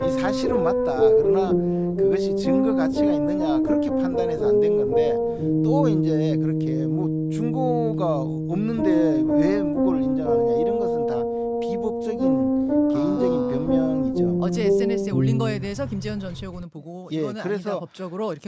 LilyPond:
\new Staff \with { instrumentName = "tuba" } { \time 4/4 \tempo 4 = 123 c'4 b4 a8 g8 f4 | g4 c'4 d'4 dis'8 d'8 | c'8 ais8 gis4 ais4 dis4~ | dis1~ |
dis2 dis'4 d'4 | c'4 ais2.~ | ais4 c'4 d'4 b4 | c'4 f4 g4 c4 | }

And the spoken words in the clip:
이 사실은 맞다. 그러나 그것이 증거 가치가 있느냐 그렇게 판단해서 안 된 건데 음. 또 이제 그렇게 뭐 중고가 없는데 왜 무고를 인정하느냐 이런 것은 다 비법적인 개인적인 아. 변명이죠. 어제 SNS에 올린 거에 대해서 김재현 전 최고는 보고 예, 이거는 그래서- 아니다 법적으로 이렇게